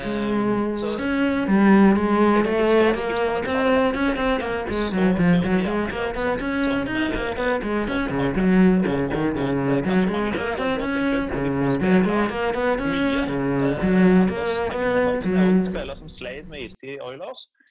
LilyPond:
\new Staff \with { instrumentName = "cello" } { \time 4/4 \tempo 4 = 122 gis2 cis'4 g4 | gis4 a4 ais4 c'4 | cis'8 c'8 ais8 gis8 fis8 f8 fis8 gis8 | ais8 b8 cis'4 dis'8 ais8 b8 gis8 |
cis'8 cis8 fis4 cis8 dis8 cis4 | fis8 gis8 ais8 c'8 cis'4 cis4 | fis8 gis8 ais8 b8 cis'4 cis4 | fis4 ais4 b4 fis4 | }